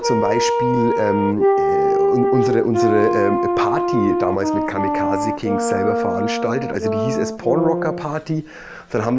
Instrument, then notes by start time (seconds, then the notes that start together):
saxophone
0.00 A#4
1.34 G4
2.68 F4
4.38 D#4
4.71 D4
5.39 A#3
6.75 A3
7.39 F3